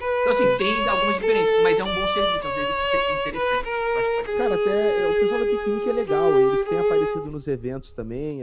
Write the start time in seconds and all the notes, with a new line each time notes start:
0.00 B4
0.59 C#5
1.21 A4
1.85 D5
2.41 C#5
3.33 B4
3.64 A#4
4.25 G#4
6.06 G4
6.65 G#4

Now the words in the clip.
Então, assim, sim, tem sim. algumas diferenças, mas é um bom serviço, é um serviço interessante, eu acho que faz sentido. Cara, até é, o pessoal da Piquenique é legal, eles têm aparecido nos eventos também,